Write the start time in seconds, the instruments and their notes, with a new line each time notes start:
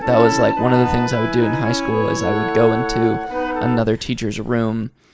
0.00 bassoon C#4, clarinet E4, oboe A4, flute A5
0.55 clarinet B3, bassoon D#4, oboe B4
1.09 clarinet E4, bassoon E4, flute G#5
1.39 bassoon D#4
1.63 bassoon C#4, oboe C#5
1.89 bassoon B3
2.20 bassoon A3, flute F#5
3.27 bassoon B3, clarinet D#4, oboe B4
3.54 oboe A4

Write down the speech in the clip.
That was like one of the things I would do in high school is I would go into another teacher's room